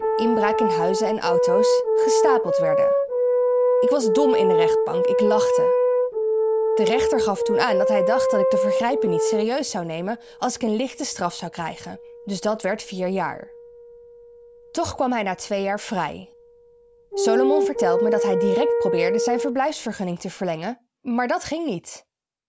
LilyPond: \new Staff \with { instrumentName = "horn" } { \time 4/4 \tempo 4 = 98 a'2 b'4 a'4 | cis''4 b'4. a'4. | b'2 a'2 | ais'8 c''2 a'4 ais'8~ |
ais'1~ | ais'1~ | ais'1 | g'4 ais'2. | }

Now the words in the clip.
inbraak in huizen en auto's, gestapeld werden. Ik was dom in de rechtbank, ik lachte. De rechter gaf toen aan dat hij dacht dat ik de vergrijpen niet serieus zou nemen als ik een lichte straf zou krijgen, dus dat werd vier jaar. Toch kwam hij na twee jaar vrij. Solomon vertelt me dat hij direct probeerde zijn verblijfsvergunning te verlengen, maar dat ging niet.